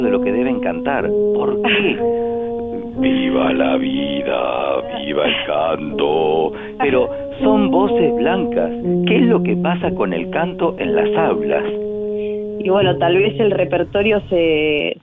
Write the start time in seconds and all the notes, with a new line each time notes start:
0.00 B3
1.01 G#3
1.97 A#3
2.96 C4
3.93 C#4
5.90 G#3
6.89 C#4
7.39 C4
7.86 A#3
8.82 F3
9.83 F#3
10.83 G#3
12.81 C#3